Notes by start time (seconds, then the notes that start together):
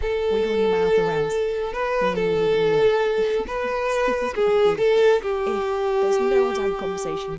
0.01 A4
1.73 B4
2.15 A4
3.47 B4
4.35 G#4
4.78 A4
5.22 G4